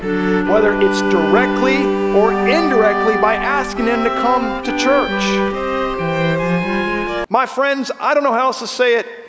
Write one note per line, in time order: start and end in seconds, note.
0.00 0.45 F#3
0.00 2.20 D4
0.00 0.44 A4
0.44 3.77 G3
0.44 5.08 G4
0.44 2.21 B4
2.20 3.75 B3
2.20 3.75 D5
3.75 4.63 C4
3.75 4.64 C4
3.75 4.39 E5
4.39 4.61 F5
4.62 5.06 B3
4.62 5.07 D4
4.62 5.50 G5
5.06 5.50 G3
5.06 6.62 G4
5.06 5.53 B4
5.51 5.95 C4
5.51 7.07 C5
5.51 5.97 D#5
5.98 6.42 E3
5.98 6.38 G5
6.38 6.62 F3
6.38 7.24 G#5
6.62 6.84 G3
6.62 7.24 F4
6.84 7.06 G#3
7.06 7.24 A#3
7.06 7.24 D5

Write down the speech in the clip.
whether it's directly or indirectly by asking them to come to church. My friends, I don't know how else to say it,